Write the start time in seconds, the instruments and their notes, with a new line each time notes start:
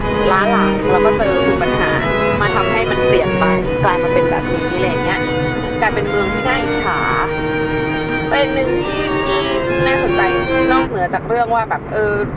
0.00 cello G#3, viola G#4, violin B4 D#5
0.38 cello G3, viola D#4, violin A#4
0.81 cello G#3, violin G#4 B4
1.19 cello A#3, viola C#4, violin F#4 C#5
1.60 cello B3, viola B3, violin D#5
1.80 cello A#3, viola D#4
1.99 cello G#3, viola G#4, violin B4 E5
2.40 cello A#3, viola F#4, violin C#5 F#5
2.62 violin E5
2.81 cello B3, violin B4 D#5
3.21 cello F#3, violin A#4 C#5
3.63 cello B3, viola D#4, violin B4
4.44 violin F#5
5.84 cello A#3
6.05 cello G#3, violin F5
6.43 cello A#3, viola D4, violin A#4
6.65 violin F#5
6.83 cello D#3, viola D#4
7.28 violin G5
8.65 viola F4, violin A#5
8.83 cello D#4, viola G4, violin D#5
9.05 violin C#5
9.29 cello E4
9.48 violin C5
9.66 cello F4, viola F4, violin G#5
10.06 cello A#3, violin C#5 G5
10.46 cello C4, viola E4, violin C5
10.70 violin A#4